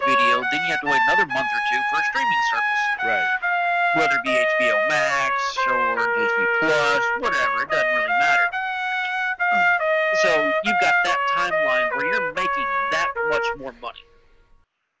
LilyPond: \new Staff \with { instrumentName = "trumpet" } { \time 4/4 \tempo 4 = 141 cis''4 fis''4 a''4 gis''4~ | gis''4 ais''4 gis''4 fis''4 | f''2 dis''2 | cis''4 c''4 ais'2~ |
ais'4 cis''4 dis''4 f''4 | fis''2 f''4 dis''4~ | dis''4 f''4 cis''4 dis''4 | b'4 cis''2 ais'4 | }